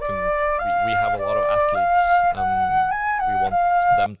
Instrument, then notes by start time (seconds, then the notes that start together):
flute
0.00 D5
0.59 F5
1.18 D5
1.74 F5
2.35 F#5
2.91 G#5
3.19 F#5
3.50 F5